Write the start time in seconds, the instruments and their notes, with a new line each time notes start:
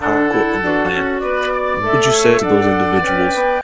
0.00 bassoon D3, clarinet D4, oboe A4, flute F#5
0.29 clarinet E4
0.62 bassoon D4, clarinet F#4
0.91 bassoon C#4
1.19 bassoon B3, oboe B4, flute D5
1.53 oboe D5
1.81 bassoon A3, clarinet A4, flute E5
2.12 oboe C#5
2.41 bassoon D4, oboe D5, flute F#5
3.01 bassoon C#4, clarinet B4, flute G5
3.34 bassoon B3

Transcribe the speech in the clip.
high court in the land, would you say to those individuals